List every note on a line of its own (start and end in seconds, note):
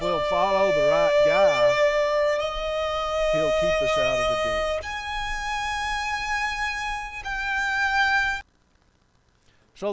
0.00 2.39 D5
2.39 4.79 D#5
4.82 7.22 G#5
7.24 8.41 G5